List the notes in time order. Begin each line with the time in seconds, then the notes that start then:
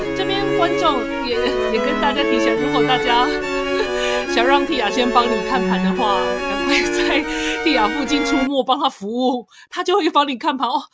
0.00 C#3 E4 G#4 C#5
0.88 C#4
1.08 A#4
1.31 B3 F#4 B4 D#5
1.52 A3
1.72 G#3 B3 E5
2.13 A3 E4 A4 C#5
2.56 D3 D4 F#5
3.02 D4 F#4
3.40 C#4 C#5 A5
3.64 G#5
3.81 B3 D5
4.24 C#4 F4 C#5
4.69 A3 F#4 A5
5.53 F#3
5.95 B3 D5 G#5
6.37 C#4 C#5
6.57 F4
6.80 D4 A#4
7.21 D#4 F#5
8.06 A#3 C#4 F5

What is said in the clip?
这边观众也也跟大家提醒，如果大家 想让 T 雅先帮你看盘的话，赶快 在 T 雅附近出没，帮他服务，他就会帮你看盘哦。